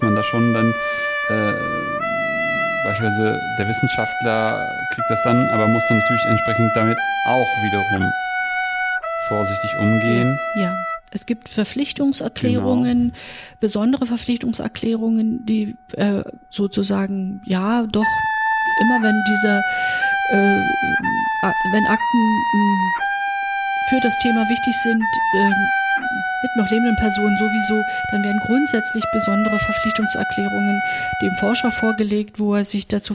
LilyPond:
\new Staff \with { instrumentName = "trumpet" } { \time 4/4 \tempo 4 = 60 d''2 e''4 fis''4~ | fis''4 e''2 g''4 | fis''4 e''2 fis''4~ | fis''1~ |
fis''2 a''4 fis''4 | g''4 a''4 ais''4 g''4~ | g''4 a''8 g''8 fis''2~ | fis''4 e''4 fis''2 | }